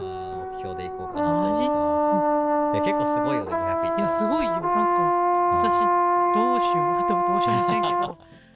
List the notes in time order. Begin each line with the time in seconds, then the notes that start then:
0.00 F#4
1.14 D4
3.50 E4
4.62 F4